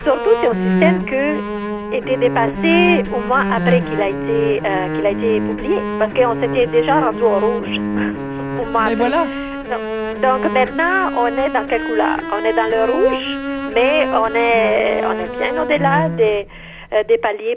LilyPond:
\new Staff \with { instrumentName = "cello" } { \time 4/4 \tempo 4 = 118 ais4 fis4 gis2 | cis4 g4 gis8 g8 f8 dis8 | cis4 dis4 gis,4 gis4 | cis4 dis4 gis4 gis,4 |
cis4 cis'2 a4 | gis4 cis'2 dis'4 | e'4 c'4 cis'4 c'4 | cis'8 gis8 a4 b4 e4 | }